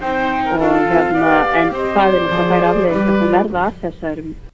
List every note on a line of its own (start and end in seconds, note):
0.00 0.59 C4
0.00 0.58 D#4
0.00 0.43 C5
0.00 0.58 G5
0.45 0.59 A#4
0.59 0.88 D4
0.59 1.17 F4
0.59 1.13 A4
0.59 1.74 F5
0.88 1.16 C4
1.13 1.70 B3
1.13 2.31 G4
1.13 1.71 D5
1.70 2.28 C4
1.70 2.88 C5
1.70 2.04 D#5
2.05 3.49 D5
2.29 2.87 F3
2.29 2.89 G#4
2.88 3.50 G3
2.88 3.20 G4
2.88 3.46 B4
3.20 3.48 F4